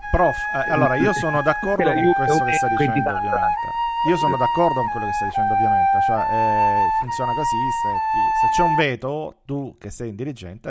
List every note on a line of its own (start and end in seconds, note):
0.00 1.76 G#5
1.77 3.10 G5
3.12 3.55 G#5
3.55 4.86 A#5
4.86 5.31 G#5
5.33 6.16 G5
6.16 7.04 A5
7.06 7.93 A#5
7.93 8.81 A5